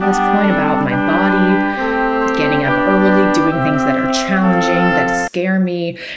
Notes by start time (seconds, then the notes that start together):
0.00 G3 B3 D4 G4
0.42 C4 A4
0.86 D4 G4 B4
1.76 A3 C4 C5
2.63 B3 D4 D5
3.51 C4 E5
4.42 F3 A4 F5